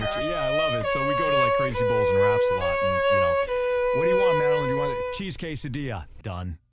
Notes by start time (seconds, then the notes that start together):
0.00 D#5
0.83 C#5
1.73 B4
2.60 C#5
3.47 B4